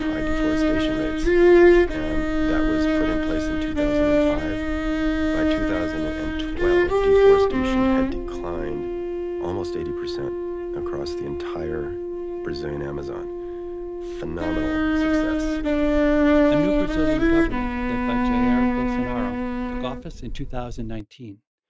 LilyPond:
\new Staff \with { instrumentName = "viola" } { \time 4/4 \tempo 4 = 96 dis'2 f'4 dis'4~ | dis'2 d'4 dis'4~ | dis'2~ dis'8 f'8 g'4 | c'4 f'2.~ |
f'1~ | f'2. dis'4~ | dis'4 d'2 dis'8 e'8 | b1 | }